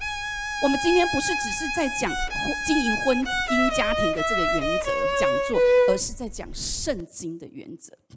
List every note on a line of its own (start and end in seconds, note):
0.00 2.06 G#5
2.06 2.29 F#5
2.30 3.22 G#5
3.25 3.47 F#5
3.47 3.70 E5
3.70 4.16 D#5
4.17 4.60 E5
4.60 4.84 D#5
4.84 5.53 C#5
5.53 5.99 B4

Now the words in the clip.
我们今天不是只是在讲婚经营婚姻家庭的这个原则讲座，而是在讲圣经的原则。